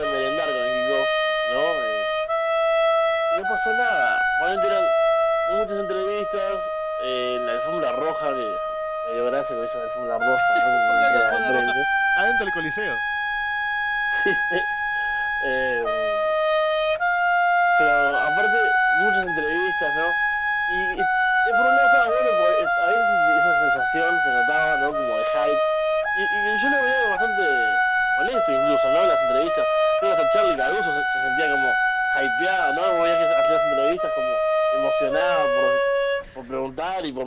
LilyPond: \new Staff \with { instrumentName = "clarinet" } { \time 4/4 \tempo 4 = 53 dis''2 e''4 fis''4 | e''4 dis''2.~ | dis''4 f''4 g''4 gis''4~ | gis''2 dis''4 f''4 |
fis''4 gis''4. fis''8 f''8 dis''8 | f''4 fis''4 dis''4 gis''4 | fis''4 e''4 dis''8 e''8 fis''4~ | fis''4 e''4 dis''4 cis''4 | }